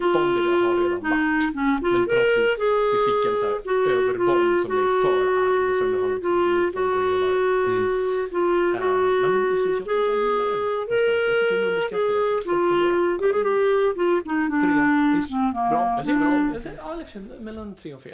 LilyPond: \new Staff \with { instrumentName = "clarinet" } { \time 4/4 \tempo 4 = 116 f'2 dis'4 cis'8 f'8 | ais'4 gis'2 fis'4 | f'4 fis'2. | f'4 fis'2. |
f'4 fis'2 gis'4~ | gis'4 ais'2 gis'4 | f'4. g'16 gis'16 g'4 f'8 dis'8 | d'4. c'8 ais4 d'4 | }